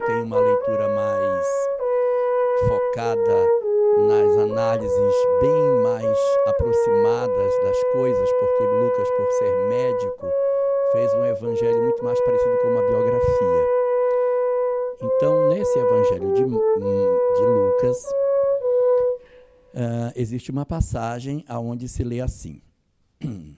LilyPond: \new Staff \with { instrumentName = "horn" } { \time 4/4 \tempo 4 = 100 ais'8 b'8 cis''2 b'4~ | b'4 ais'4 gis'4. cis''8 | b'2 cis''4 ais'4 | b'1~ |
b'4 cis''2 ais'4 | b'1~ | b'4 c''4 b'4 g'8 a'8 | b'2 cis''4 b'4 | }